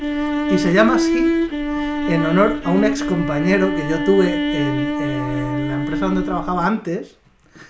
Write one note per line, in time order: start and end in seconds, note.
0.00 0.74 D4
0.75 1.49 E4
1.50 2.61 D4
2.63 2.97 C#4
2.97 6.66 D4